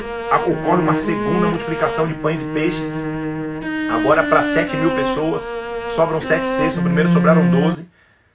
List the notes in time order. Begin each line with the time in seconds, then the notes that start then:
0.00 A#3
0.51 D#3
1.03 G#3
1.54 A#3
2.07 D#3
3.62 D#4
4.16 D4
4.67 C4
5.18 A#3
6.23 C4
6.74 F3